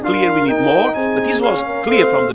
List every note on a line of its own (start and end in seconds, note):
0.00 0.46 D4
0.00 0.49 F4
0.00 0.95 A#4
0.00 0.48 F5
0.48 0.94 D#4
0.48 1.41 D#4
0.48 0.94 G5
0.94 1.39 C4
0.94 1.65 G#4
0.94 1.40 G#5
1.39 1.85 C#4
1.39 1.87 C#4
1.39 2.32 F5
1.65 1.88 A#4
1.86 2.32 A3
1.86 2.32 C4
1.86 2.32 C5